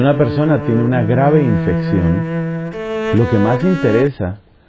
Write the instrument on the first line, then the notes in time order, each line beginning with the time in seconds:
cello
0.00 D3
0.90 E3
2.72 A3
3.17 B3
3.60 C#4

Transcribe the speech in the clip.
una persona tiene una grave infección, lo que más interesa